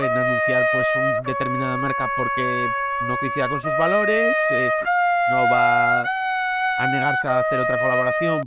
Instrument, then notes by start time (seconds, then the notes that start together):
trumpet
0.00 D#5
1.25 C#5
3.63 D#5
4.85 F5
6.03 F#5
7.26 D#5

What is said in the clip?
en anunciar pues una determinada marca porque no coincida con sus valores, no va a negarse a hacer otra colaboración